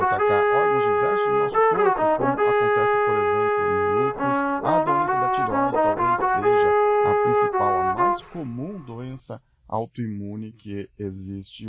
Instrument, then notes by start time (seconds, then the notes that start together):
trombone
0.00 F#4
0.18 G#4
1.53 A4
1.77 G#4
1.85 F#4
1.97 D#4
2.21 C#4
2.37 G#4
4.18 C#4
4.65 D#4
4.86 F4
5.07 F#4
5.50 C#4
5.74 D#4
5.97 F4
6.20 F#4
6.42 G#4
7.52 F#4
7.97 F4